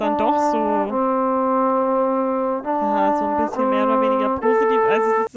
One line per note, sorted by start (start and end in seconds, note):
0.00 0.88 D4
0.88 2.63 C4
2.63 3.51 D4
3.55 4.41 C4
4.41 5.27 A4